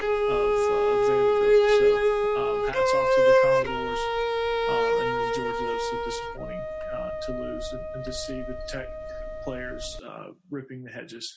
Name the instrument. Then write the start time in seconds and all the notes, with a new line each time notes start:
violin
0.00 G#4
2.73 C5
3.65 A#4
6.36 D#5